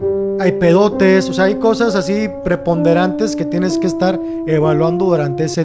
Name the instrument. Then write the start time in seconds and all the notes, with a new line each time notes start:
tuba
0.00 G3
0.91 C4
1.84 C#4
2.74 D4
3.67 E4
4.62 F4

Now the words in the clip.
hay pedotes, o sea, hay cosas así preponderantes que tienes que estar evaluando durante ese